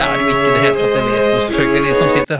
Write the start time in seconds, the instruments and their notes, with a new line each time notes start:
0.00 cello C#3, viola G#4, violin C#5 E5
0.73 cello G#3, violin C5 D#5
1.48 cello C#4, viola E4, violin G#4 C#5
1.88 cello B3, viola D#4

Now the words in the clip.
er det jo ikke i det hele tatt, det vet jo selvfølgelig de som sitter